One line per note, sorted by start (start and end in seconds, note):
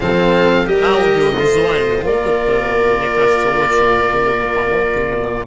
0.00 0.66 F3
0.00 0.65 C4
0.00 0.70 A4
0.00 0.67 F5
0.65 1.35 G3
0.65 1.33 G4
0.65 1.38 A#4
0.65 2.04 D#5
1.36 2.03 A3
1.36 5.44 F4
1.36 2.06 C5
2.03 5.44 A#3
2.03 5.44 A#4
2.03 5.44 D5